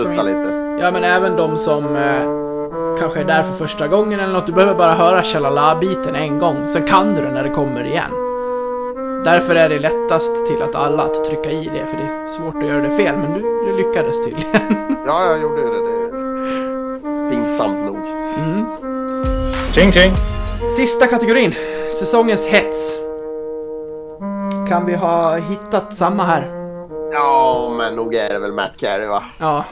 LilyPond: \new Staff \with { instrumentName = "bassoon" } { \time 4/4 \tempo 4 = 67 d'4 a4 d4 e8 fis8 | gis4 a4 b8 c'8 d'4~ | d'4 b4 c'4 ais4 | dis4 dis'4 d'4 ais4 |
dis'4 ais4 c'4 d'4 | dis'4 c'4 gis4 ais4 | dis2. g4 | gis4 f4 dis2 | }